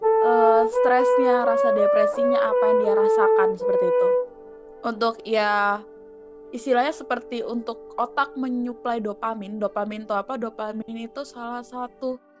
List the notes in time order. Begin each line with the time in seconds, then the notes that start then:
0.01 A4
0.72 B4
1.42 C#5
1.77 D5
2.14 C#5
2.48 B4
2.84 A4
3.59 B4
4.27 A4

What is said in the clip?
uh, stresnya, rasa depresinya, apa yang dia rasakan seperti itu. Untuk ya istilahnya seperti untuk otak menyuplai dopamin. Dopamin itu apa? Dopamin itu salah satu